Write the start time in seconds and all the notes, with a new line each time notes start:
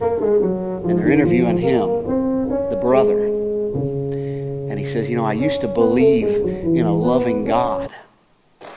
0.00 A#3
0.20 G#3
0.41 F#3
0.83 F3
1.02 D#3
1.25 F3
1.62 A#3
2.07 C4
2.49 C#4
2.90 G#3
3.74 C#3
5.39 C#4
5.78 B3
5.97 A3
6.21 G#3
6.43 F#3
6.63 E3
7.02 B3
7.45 C#4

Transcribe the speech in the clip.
And they're interviewing him, the brother. And he says, You know, I used to believe in a loving God.